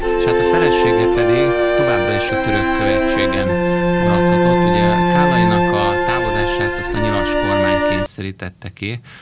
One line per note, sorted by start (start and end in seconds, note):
0.00 1.12 C4
0.00 2.31 F4
0.00 1.14 A4
0.00 1.16 A5
1.12 2.28 A#3
1.12 2.27 D5
1.12 3.47 G5
2.27 3.45 C4
2.27 3.46 E4
2.27 6.89 C5
3.45 5.75 F3
3.45 8.06 F4
3.45 6.94 A5
5.76 6.91 F4
6.92 8.06 D4
6.92 8.06 D5
6.92 8.06 A#5